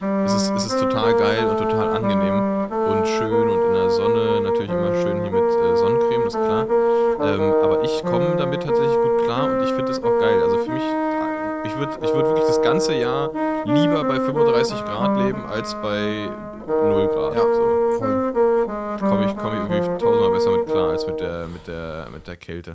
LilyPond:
\new Staff \with { instrumentName = "bassoon" } { \time 4/4 \tempo 4 = 90 g4 c'8 ais8 a4 g4 | a4 ais2 f4 | ais4. a8 ais8. d16 dis4 | f4 ais4 c'4 ais4 |
dis'2 dis2 | dis'8 d'8 c'8 ais8 gis8 g8 gis4~ | gis4 dis4 ais4 c'8 ais8 | gis8 g8 gis8 f8 ais4 dis4 | }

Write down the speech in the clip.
ist es, ist es total geil und total angenehm und schön und in der Sonne natürlich immer schön hier mit äh, Sonnencreme, das ist klar. Ähm, aber ich komme damit tatsächlich gut klar und ich finde das auch geil. Also für mich, äh, ich würde ich würd wirklich das ganze Jahr lieber bei 35 Grad leben als bei 0 Grad. ja, So voll. Komme ich, komm ich irgendwie tausendmal besser mit klar als mit der, mit der, mit der Kälte.